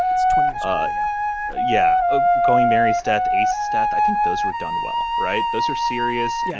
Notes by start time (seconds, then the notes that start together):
0.00 F#5
0.52 G#5
1.53 F#5
2.00 F5
3.02 F#5
3.52 G#5
4.51 A#5